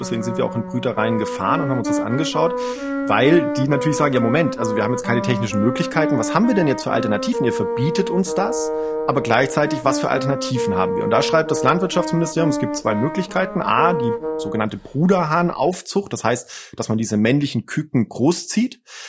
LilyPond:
\new Staff \with { instrumentName = "bassoon" } { \time 4/4 \tempo 4 = 131 fis2 b4 cis'4 | d'8 cis'8 b4 cis'4 d'4 | b4 c'4 b4 g4 | c'4 d'4 dis'4 c'4 |
ais2 dis2~ | dis4 dis'8 d'8 c'4 ais4~ | ais4 dis4 dis'4 d'4 | dis'4 gis4 ais4 dis4 | }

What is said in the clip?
Deswegen sind wir auch in Brütereien gefahren und haben uns das angeschaut weil die natürlich sagen, ja Moment, also wir haben jetzt keine technischen Möglichkeiten, was haben wir denn jetzt für Alternativen? Ihr verbietet uns das, aber gleichzeitig, was für Alternativen haben wir? Und da schreibt das Landwirtschaftsministerium, es gibt zwei Möglichkeiten. A, die sogenannte Bruderhahnaufzucht, das heißt, dass man diese männlichen Küken großzieht.